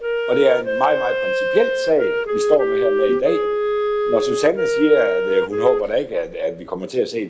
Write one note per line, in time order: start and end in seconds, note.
0.00 0.63 A#4
0.63 1.92 C5
1.96 2.26 A#4
2.26 2.57 G#4
2.57 3.22 G4
3.23 4.52 G#4
4.54 5.49 A#4
5.49 5.82 G#4